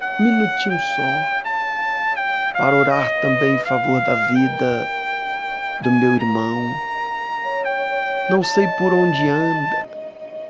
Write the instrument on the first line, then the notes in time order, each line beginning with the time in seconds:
trumpet
0.00 F#5
0.70 G5
1.44 A5
2.16 G5
2.54 F5
2.90 D#5
3.65 F5
4.35 G5
5.82 G#5
6.19 A#5
7.64 G5
8.42 A5